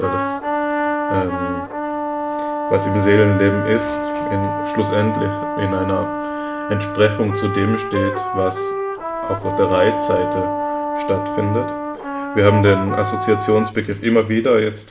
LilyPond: \new Staff \with { instrumentName = "trombone" } { \time 4/4 \tempo 4 = 140 cis'4 d'2 cis'4 | d'1~ | d'1~ | d'1~ |
d'4 g'4. c''8 fis'4 | g'4 e'4 d'2~ | d'1 | cis'4 d'8 e'8 fis'2 | }